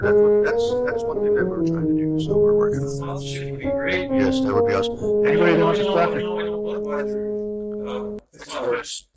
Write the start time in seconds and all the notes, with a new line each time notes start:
0.01 G#3
0.46 A#3
0.68 B3
0.90 A#3
1.14 G#3
1.38 F#3
1.57 E3
1.79 D#3
2.29 G#3
2.72 C#3
3.64 C#4
4.08 C4
4.52 A#3
5.01 G#3